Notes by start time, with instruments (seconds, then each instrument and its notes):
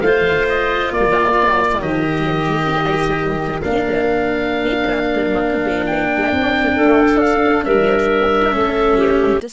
0.00 tuba A3, cello F4, clarinet C5, oboe F5
0.48 oboe D#5
0.91 tuba A#3, clarinet A#4, oboe D5
1.80 tuba D#3, cello G4, oboe D#5
3.61 tuba A#3, cello D4, oboe F5
5.86 oboe G5
6.31 tuba C4
6.75 tuba D4, clarinet A4
7.20 oboe F5
7.64 tuba G3, clarinet A#4, oboe E5
8.51 tuba A3, cello C#4, clarinet A4
8.98 clarinet G4